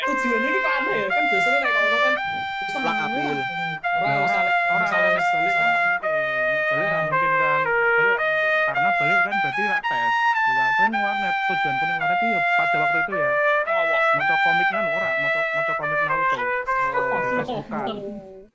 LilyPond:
\new Staff \with { instrumentName = "trumpet" } { \time 4/4 \tempo 4 = 110 c''2 f''4 d''4 | g''2. f''4~ | f''4 dis''8 f''4. dis''4~ | dis''4 c''4 ais'4 dis''4 |
f''4 g''8 gis''8 ais''4 a''4 | g''2 f''2 | d''4 e''4 g''4 e''4~ | e''4 d''8 c''8 b'8 c''8 b'4 | }